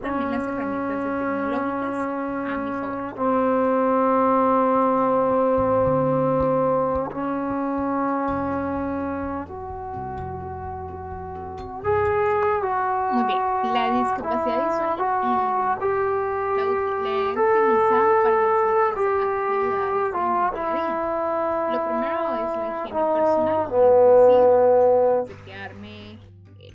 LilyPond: \new Staff \with { instrumentName = "trombone" } { \time 4/4 \tempo 4 = 76 cis'1 | c'1~ | c'4 cis'2. | fis'2. gis'4 |
fis'2 e'4 fis'4 | g'2 a'2 | g'4. f'8 e'2~ | e'4 dis'4 b2 | }